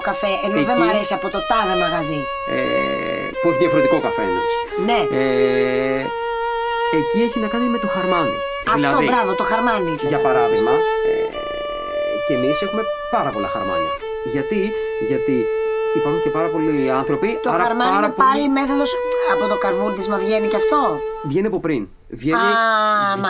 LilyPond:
\new Staff \with { instrumentName = "violin" } { \time 4/4 \tempo 4 = 90 cis''2 dis''4 cis''4~ | cis''4 c''4 ais'4 gis'4~ | gis'4 ais'2 cis''4~ | cis''4 b'2 a'4~ |
a'4 d''2. | cis''4 a'2.~ | a'1 | b'2 a'2 | }